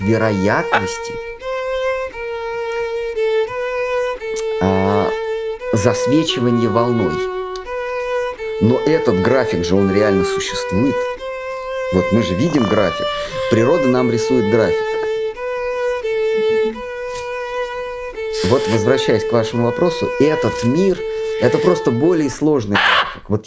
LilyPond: \new Staff \with { instrumentName = "violin" } { \time 4/4 \tempo 4 = 86 ais'2 c''4 ais'4~ | ais'8 a'8 b'4 a'2 | b'4 fis'2 b'4 | a'2 g'4 b'4 |
c''2 d''4 c''4 | a'2 b'4 a'4 | b'2 a'2 | b'2 a'2 | }